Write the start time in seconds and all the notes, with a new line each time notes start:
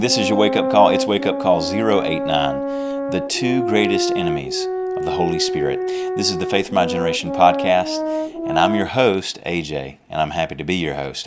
0.00 C4
1.10 C#4
3.33 F4
4.43 F#4
6.68 B3
7.18 C#4
7.75 D#4
8.33 E4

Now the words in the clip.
This is your wake up call. It's wake up call 089. The two greatest enemies of the Holy Spirit. This is the Faith for My Generation podcast. And I'm your host, AJ, and I'm happy to be your host.